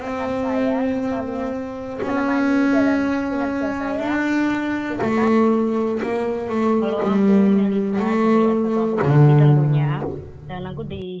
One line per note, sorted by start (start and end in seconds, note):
0.00 2.00 C4
2.01 3.99 C#4
3.99 4.99 D4
5.00 6.00 A3
6.02 6.49 A#3
6.49 6.99 A3
7.02 7.99 G3
7.99 8.99 A3
9.01 10.01 D3